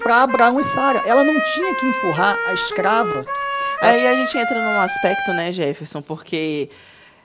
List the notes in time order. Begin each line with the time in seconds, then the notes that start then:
0.00 A#4
0.28 C5
0.56 C#5
1.08 D#5
1.61 C5
2.15 A#4
2.70 G#4
3.26 C#5
3.77 D#5
4.33 F5
4.87 G5